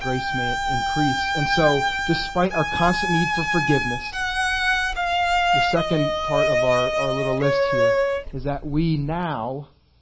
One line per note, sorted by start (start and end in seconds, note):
0.00 2.47 G5
2.50 4.12 G#5
4.12 4.94 F#5
4.95 5.75 F5
5.75 7.40 D#5
7.41 8.23 C#5